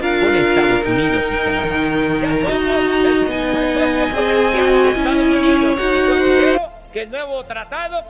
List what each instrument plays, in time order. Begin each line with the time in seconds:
0.00 cello D4, viola F4, violin A#4 F5
0.83 viola D#4, cello D#4, violin G5
1.63 cello D#3
2.28 violin A#5
2.48 cello D#4, viola F#4, violin D#5
3.26 cello B3, viola D#4, violin G#5
4.12 cello C4, viola G#4
4.54 viola F#4
4.95 cello C#4, viola E4
5.34 violin C#5
5.75 cello D#4, viola F#4, violin F#5
6.18 violin C5